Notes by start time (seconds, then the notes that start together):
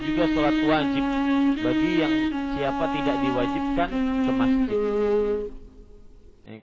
0.00 D#4
0.78 C#4
1.56 D#4
2.31 C#4
3.90 C4
4.68 G#3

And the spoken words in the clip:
juga sholat wajib bagi yang siapa tidak diwajibkan ke masjid. Ini